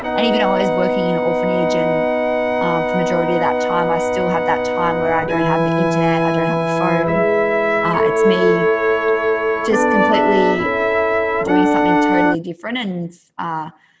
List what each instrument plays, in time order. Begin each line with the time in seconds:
0.00 tuba B3, trombone D#4, horn B4, trumpet F#5
5.28 tuba E3, trombone E4, trumpet G#5
7.07 tuba G#3, trumpet E5
7.93 tuba A3, horn A4, trumpet C#5
9.69 tuba B3, trombone D4, trumpet D5
10.13 horn G#4, trumpet E5
10.57 tuba C#4, trombone E4, horn A4
11.47 tuba D4, trombone D4, trumpet F#5